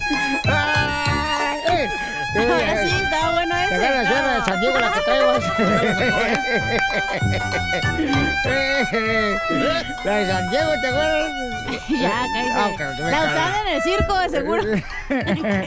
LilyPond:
\new Staff \with { instrumentName = "violin" } { \time 4/4 \tempo 4 = 136 gis''4 g''8 gis''8 ais''2 | gis''2~ gis''16 g''4 f''8 g''16~ | g''2~ g''16 f''4 d''8.~ | d''16 e''4 fis''4 g''4.~ g''16~ |
g''16 fis''2 g''4 fis''8.~ | fis''16 e''2 fis''4.~ fis''16~ | fis''2. a''4~ | a''4 fis''2 e''4 | }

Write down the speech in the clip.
Ay, eh, Ahora sí, estaba bueno ese. Te la suegra de. San Diego la que traebas. ¿eh? La de San Diego, ¿te acuerdas? ya, cállese. Ah, ok, que me la usaban en el circo, de seguro.